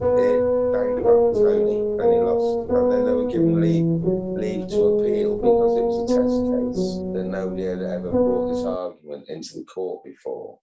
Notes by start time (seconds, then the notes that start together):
0.01 B3
1.03 A#3
1.33 G#3
2.00 A#3
2.69 B3
3.34 E3
4.04 F#3
4.70 G#3
5.42 A#3
6.07 B3
6.74 F#3
8.11 B3